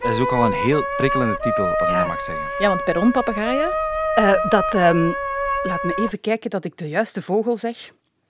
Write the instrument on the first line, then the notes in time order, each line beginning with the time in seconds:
flute
0.00 B4
0.71 C#5
1.39 D#5
2.05 C#5
3.42 D#5
4.73 C#5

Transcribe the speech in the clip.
Dat is ook al een heel prikkelende titel, als ik dat mag zeggen. Ja, want perronpapegaaien, Eh, dat, ehm, laat me even kijken dat ik de juiste vogel zeg.